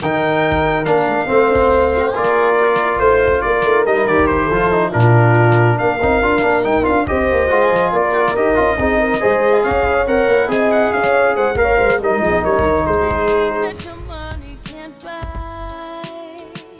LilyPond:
<<
  \new Staff \with { instrumentName = "trumpet" } { \time 4/4 \tempo 4 = 140 g''2 f''2~ | f''4 d''2 c''4 | d''4 dis''8 d''8 c''4. ais'8~ | ais'4. f''2 g''8 |
f''8 dis''2 d''4 dis''8~ | dis''2~ dis''8 f''4 fis''8~ | fis''8 gis''8 fis''8 f''4 fis''8 f''4 | dis''4 cis''4 c''2 | }
  \new Staff \with { instrumentName = "horn" } { \time 4/4 ais'2. c''4~ | c''4 ais'2 c''4 | ais'2~ ais'8 a'4 f'8~ | f'4. ais'2~ ais'8~ |
ais'8 c''2 ais'4.~ | ais'8 gis'8 ais'8 c''4 cis''4.~ | cis''8 dis''4 cis''4 c''8 cis''8 c''8 | ais'8 gis'8 ais'4 gis'2 | }
  \new Staff \with { instrumentName = "trombone" } { \time 4/4 dis'2 d'4 c'4~ | c'4 f'2.~ | f'4 dis'8 g'4 f'8 dis'8 d'8~ | d'2 dis'8 f'8 d'8 dis'8 |
f'8 g'4 f'2 g'8 | f'8 dis'4 gis'2 ais'8~ | ais'8 gis'2~ gis'8 ais'4 | dis'1 | }
  \new Staff \with { instrumentName = "tuba" } { \time 4/4 dis2 ais4 a4~ | a4 ais2 a4 | ais8 a8 g8 dis4 f4 ais,8~ | ais,4. ais8 c'8 d'8 ais8 dis'8 |
d'8 c'8 ais8 gis8 f8 ais4 dis'8 | cis'8 c'4 gis4 cis'4 c'8 | ais8 c'4 cis'4 gis8 ais8 gis8 | g8 f8 g8 dis8 gis2 | }
>>